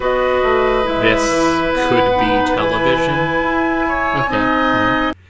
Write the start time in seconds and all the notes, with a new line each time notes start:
0.00 B3 F#4 B4 D#5
0.42 A3
0.83 G#3 E4 E5
1.28 E3
1.72 B3 F#5
2.15 D#4
2.56 E3 E4 G#5
3.41 E4
3.87 C#5
4.27 C4 D#4 D#5